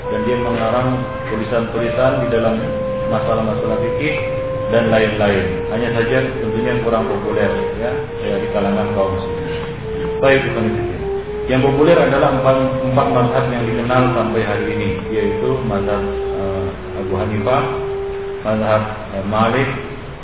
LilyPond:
\new Staff \with { instrumentName = "horn" } { \time 4/4 \tempo 4 = 104 b'4 c''2 d''4~ | d''8 c''4. b'4 c''4~ | c''4 ais'2 a'4 | g'8 ais'4 a'8 ais'2~ |
ais'4 a'4 f'4 g'8 gis'8 | ais'4 c''4. ais'4 a'8 | f'4 ais'4 a'4 g'4~ | g'4 fis'4 g'2 | }